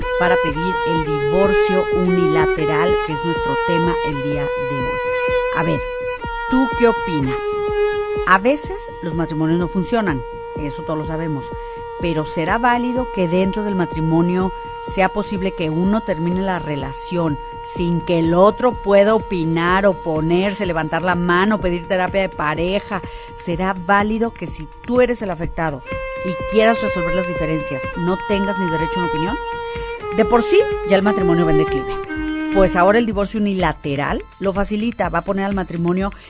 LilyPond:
\new Staff \with { instrumentName = "violin" } { \time 4/4 \tempo 4 = 58 b'8 ais'8 gis'4 fis'8 gis'8 ais'4 | b'2 ais'4 gis'4 | ais'1~ | ais'1~ |
ais'1~ | ais'1~ | ais'4 c''2 ais'4~ | ais'4 gis'4 g'4 dis'4 | }